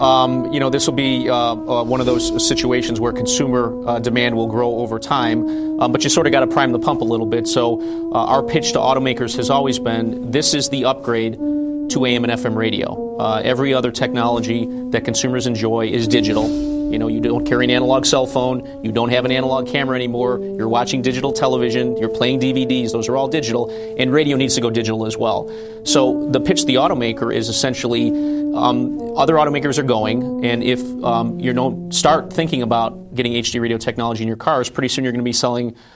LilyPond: \new Staff \with { instrumentName = "tuba" } { \time 4/4 \tempo 4 = 58 e'4 dis'4 e'4 b4 | cis'4 dis'4 e'2 | ais4 b4 cis'4 d'8 b8~ | b8 ais4 b4 cis'4 d'8~ |
d'4. cis'4 b4 g8~ | g8 a2.~ a8~ | a4 d'4 cis'4 d'4 | ais4 b4 f4 fis4 | }